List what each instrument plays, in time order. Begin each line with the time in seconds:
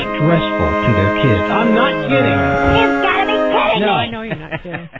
0.00 cello G#3, horn D#4, trumpet C5, clarinet D#5
1.59 clarinet C5
2.08 cello C#3, horn C#4, trumpet G#4, clarinet F5
2.56 cello C#4
3.10 cello C4, horn D#4, clarinet D#5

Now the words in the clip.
stressful to their kids. I'm not kidding. You've got to be kidding No, me. I know you're not kidding.